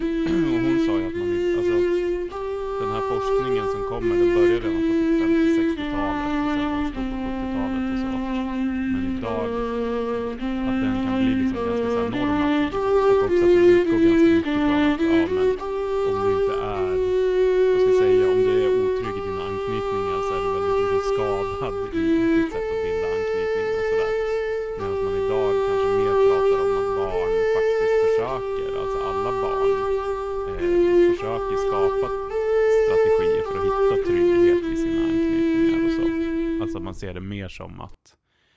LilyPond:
\new Staff \with { instrumentName = "viola" } { \time 4/4 \tempo 4 = 52 e'4 f'4 g'4. f'8 | e'4 d'4 c'2 | ais4 c'4 ais8 d'8 g'8 f'8 | e'8 d'8 e'16 fis'16 g'4 fis'4.~ |
fis'8 g'2~ g'8 e'8 a'8~ | a'4. g'2 a'8~ | a'8 g'2 f'8 g'4 | a'4 g'8 f'8 e'2 | }